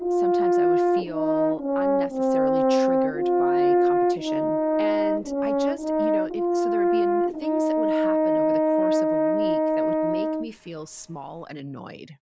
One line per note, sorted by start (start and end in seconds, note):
0.00 1.05 F4
1.06 1.57 D#4
1.57 2.09 C#4
2.09 3.13 C4
3.13 4.17 F4
4.17 5.22 D#4
5.24 5.76 C#4
5.76 6.28 D#4
6.29 7.33 F4
7.33 10.49 D#4